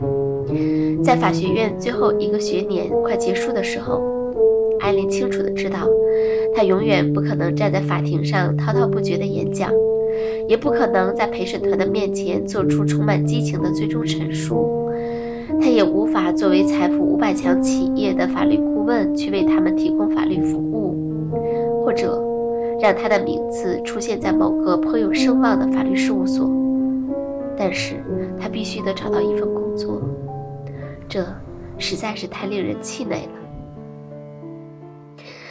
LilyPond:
\new Staff \with { instrumentName = "tuba" } { \time 4/4 \tempo 4 = 62 cis8 dis8 e8 fis8 gis4 ais4 | b8 a8 g4 a4 d4~ | d4 g4 a4 ais4 | g4 d4 dis4 ais4 |
dis'4 d'4 c'4 d'4 | dis'4 dis4 ais2~ | ais4 dis'4 c'2 | cis'4 fis4 gis4 cis4 | }